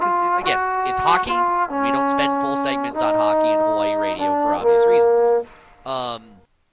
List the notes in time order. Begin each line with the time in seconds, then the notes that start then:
0.00 F4
0.43 F#4
1.27 F4
1.69 C#4
2.94 D#4
4.18 D4
4.61 A#3